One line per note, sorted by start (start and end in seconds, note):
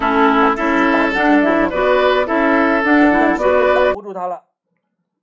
0.00 0.57 A3
0.00 0.56 C#4
0.00 0.55 E4
0.00 0.53 A4
0.55 1.14 C#4
0.55 1.13 E4
0.55 1.69 A4
0.55 1.12 E5
1.12 1.43 D4
1.12 1.71 D4
1.12 1.41 F#5
1.41 1.71 E4
1.41 1.69 E5
1.70 2.28 B3
1.70 2.25 F#4
1.70 2.26 B4
1.70 2.27 D5
2.25 2.83 C#4
2.25 2.81 E4
2.25 3.40 A4
2.25 2.83 E5
2.83 3.10 D4
2.83 3.37 D4
2.83 3.38 F#5
3.10 3.39 E4
3.37 3.93 B3
3.37 3.95 F#4
3.37 3.95 B4
3.37 3.94 D5